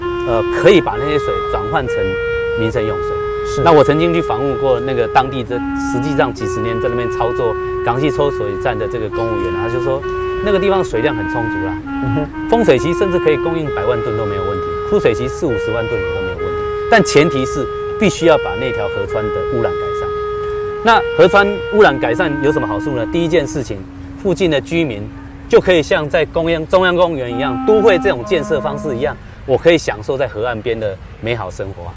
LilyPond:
\new Staff \with { instrumentName = "clarinet" } { \time 4/4 \tempo 4 = 66 f'4 gis'4 ais'4 gis'4~ | gis'2 cis'4 fis'4~ | fis'2 f'4 fis'4 | dis'4 cis'8 dis'8 f'4 gis'4~ |
gis'4 ais'4 gis'2 | ais'4 gis'2 ais'4 | dis'2 cis'2~ | cis'2 c'4 gis4 | }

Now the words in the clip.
呃可以把那些水转换成民生用水。是。那我曾经去访问过那个当地这，实际上几十年在那边操作港溪抽水站的这个公务员呢，他就说那个地方水量很充足啦，嗯哼，丰水期甚至可以供应百万吨都没有问题，枯水期四五十万吨也都没有问题。但前提是必须要把那条河川的污染改善。那河川污染改善有什么好处呢？第一件事情，附近的居民就可以像在公央中央公园一样，都会这种建设方式一样，我可以享受在河岸边的美好生活。